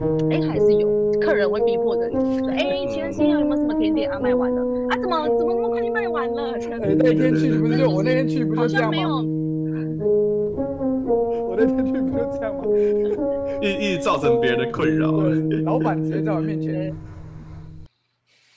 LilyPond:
\new Staff \with { instrumentName = "tuba" } { \time 4/4 \tempo 4 = 114 dis4 gis2 ais4 | c'4 cis'4 d'4 dis'8 cis'8 | b2 ais2~ | ais4 dis2.~ |
dis2. gis4 | cis'8 c'8 ais4 c'4 cis'4 | gis4 cis'2 ais4 | dis1 | }